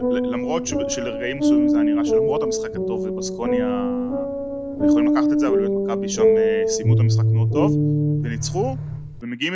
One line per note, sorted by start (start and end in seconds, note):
0.00 0.68 B3
0.71 1.39 C#4
1.39 2.06 D4
2.06 2.74 A3
2.74 3.42 F#3
3.44 4.09 B3
4.09 4.77 C#4
4.79 5.46 D4
5.46 6.15 G3
6.16 6.83 A3
6.83 7.51 A2
7.53 8.21 D3